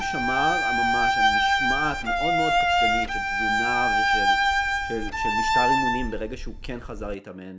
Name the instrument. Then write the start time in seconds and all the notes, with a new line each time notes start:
violin
0.00 G5
2.05 F5
3.07 G5
5.11 A5